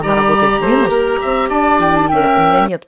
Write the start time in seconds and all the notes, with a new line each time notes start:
0.00 G3 G4 D5 A#5
0.60 A3 C5
0.88 A#3 A#4
1.21 C4 E5
1.49 D4 D5 A5
1.80 G5
1.95 A5
2.08 C#4 A#4 E5 G5